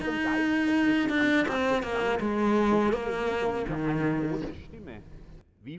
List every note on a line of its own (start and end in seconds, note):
0.00 1.09 D#4
1.09 1.46 D4
1.48 1.82 C4
1.82 2.19 A#3
2.20 2.92 G#3
2.92 3.66 A#3
3.68 4.41 D#3